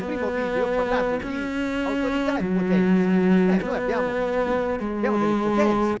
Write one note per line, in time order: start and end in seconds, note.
0.00 1.20 B3
1.23 2.40 C#4
2.40 3.60 F#3
3.61 4.79 B3
4.79 5.97 G#3